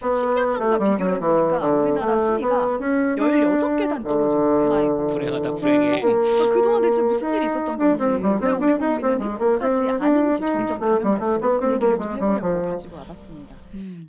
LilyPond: \new Staff \with { instrumentName = "bassoon" } { \time 4/4 \tempo 4 = 150 b4. a8 g8 fis8 e4 | d4 a4 b4 cis'4 | d'2 d2~ | d2 d'4 ais4~ |
ais2 dis'4. d'8 | c'8 g8 c'8 d'8 dis'8 c'8 gis8 ais8 | c'4 d'4 dis'4 a8 g8 | a8 b8 c'8 ais8 gis8 g8 f4 | }